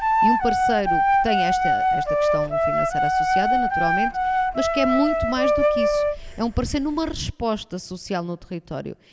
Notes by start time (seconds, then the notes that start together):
0.00 A5
0.39 F#5
0.84 G5
1.24 F#5
2.05 D5
2.49 E5
2.90 F#5
3.70 G5
4.12 F#5
4.53 E5
5.36 D5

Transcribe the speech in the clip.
e um parceiro que tem esta, esta questão financeira associada, naturalmente, mas que é muito mais do que isso. É um parceiro numa resposta social no território.